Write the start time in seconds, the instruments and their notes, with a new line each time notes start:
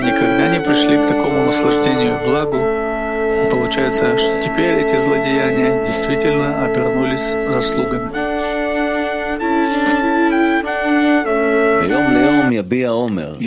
0.00 bassoon C#4, viola E4, horn A4, trumpet G5
0.59 viola D4, bassoon D4, trumpet F#5
1.27 bassoon D3
2.50 bassoon A3, viola C#4, trumpet E5
8.13 bassoon D4, viola D4, trumpet F#5
9.39 bassoon C#4, viola E4, trumpet A5
9.70 viola D4
10.01 viola E4
10.31 trumpet G5
10.61 bassoon D4, viola D4, trumpet F#5
11.24 viola A3, bassoon C#4, trumpet E5
11.87 viola D4, bassoon D4, trumpet F#5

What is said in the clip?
никогда не пришли к такому наслаждению и благу, и получается, что теперь эти злодеяния действительно обернулись заслугами. И